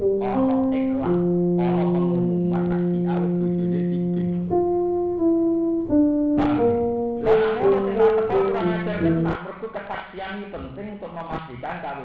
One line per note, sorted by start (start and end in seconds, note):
0.00 0.34 G3
0.34 1.03 C4
1.04 4.49 F3
4.50 5.17 F4
5.17 5.86 E4
5.89 6.56 D4
6.56 7.24 A#3
7.24 7.59 A3
7.61 7.95 G3
7.95 8.29 A3
8.30 8.60 G3
8.60 8.95 F3
8.99 9.33 E3